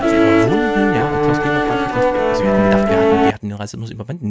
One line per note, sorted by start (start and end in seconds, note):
0.00 0.47 C#4
0.00 0.47 E4
0.00 1.91 A4
0.00 0.48 E5
0.47 0.95 D4
0.47 2.85 D4
0.47 2.39 F#5
1.01 1.42 D3
1.42 1.66 D4
1.68 1.90 C#4
1.90 2.14 B3
1.90 2.85 B4
2.17 2.40 A3
2.42 2.87 G3
2.42 3.11 E5
2.85 3.30 A3
2.85 3.30 C#4
2.85 3.30 A4
3.11 3.30 F#5